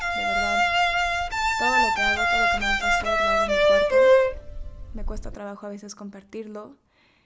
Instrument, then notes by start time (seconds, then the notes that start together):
violin
0.00 F5
1.31 A5
1.96 G5
2.16 F5
2.61 G5
2.81 F5
3.05 E5
3.48 D5
3.90 C5